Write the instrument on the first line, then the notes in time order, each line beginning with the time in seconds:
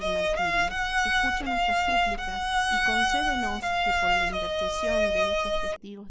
violin
0.00 D#5
0.36 F5
0.70 F#5
1.46 F5
2.17 F#5
3.61 F5
4.32 D#5